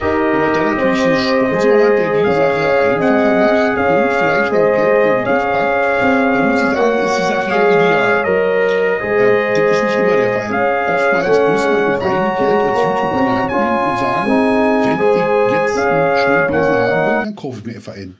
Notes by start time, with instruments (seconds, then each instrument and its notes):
0.00 tuba D#4, trombone G4, horn A#4, trumpet D#5
0.75 tuba C4, horn C5
1.49 tuba G#3, trombone G#4
2.23 tuba C#4, horn C#5, trumpet F5
2.97 tuba C4, horn D#5, trumpet F#5
3.76 tuba C#4, horn C#5, trumpet F5
4.49 tuba G#3, horn C5, trumpet D#5
5.22 tuba C#4, horn C#5, trumpet F5
6.01 tuba C4
6.75 tuba A#3, trombone F#4, trumpet F#5
7.49 tuba G#3, trombone G#4, trumpet F5
8.23 tuba F#3, trombone A#4, trumpet D#5
8.99 tuba G#3, trombone G#4, horn C5
10.49 tuba C#4, horn C#5, trumpet F5
11.22 tuba A3, trombone C#4, trumpet F#5
11.61 tuba G#3
12.00 tuba F#3, trombone F#4, trumpet A#5
12.36 tuba G#3
12.74 tuba A#3
13.12 tuba C4
13.48 tuba C#4, trombone F4, trumpet G#5
14.24 tuba C4, trombone D#4, horn G#4
14.97 tuba G#3, trombone G#4, horn C5
15.75 tuba C#4, horn C#5, trumpet F5
16.51 tuba A#3, trombone C#4, trumpet F#5
16.88 trombone D#4